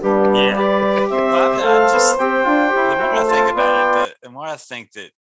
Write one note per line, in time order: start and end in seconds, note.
0.00 1.10 G3
0.00 0.55 B3
0.00 0.54 D4
0.00 0.53 G4
0.53 1.61 G4
0.53 1.09 B4
0.53 1.07 D5
1.09 1.63 C4
1.09 3.53 C5
1.09 1.62 E5
1.61 1.90 A3
1.61 2.15 A4
1.61 2.16 F5
1.91 2.18 B3
2.17 2.45 C4
2.17 2.43 G4
2.17 3.25 G5
2.43 2.72 D4
2.43 2.68 F4
2.68 2.95 G4
2.75 2.97 E4
2.97 3.26 E4
2.97 3.10 F#4
3.10 3.51 A3
3.27 4.05 F4
3.27 3.54 A5
3.53 4.05 B3
3.53 4.05 D5
3.53 4.05 G5